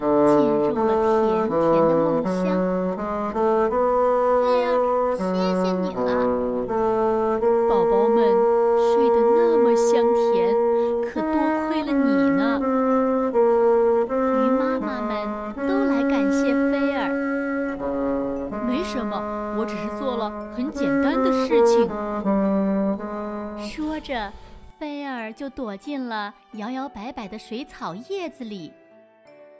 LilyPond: \new Staff \with { instrumentName = "bassoon" } { \time 4/4 \tempo 4 = 81 d4 a4 e4 fis4 | gis8 a8 b2 fis4 | b,4 a4 ais2~ | ais2. dis'4 |
cis'4 c'4 ais4 c'4 | gis4 cis'2. | cis4 gis2. | cis'8 c'8 ais8 gis8 g4 gis4 | }